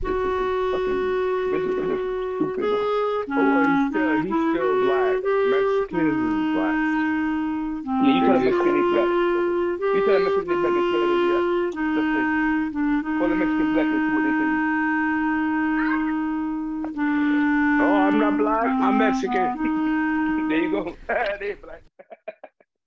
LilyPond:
\new Staff \with { instrumentName = "clarinet" } { \time 4/4 \tempo 4 = 92 fis'1 | gis'4 cis'4 dis'8 e'8 fis'4 | g'4 dis'2. | c'4 f'2 g'4 |
f'2 dis'4. d'8 | dis'1~ | dis'2 d'2~ | d'8 c'4 b8 dis'2 | }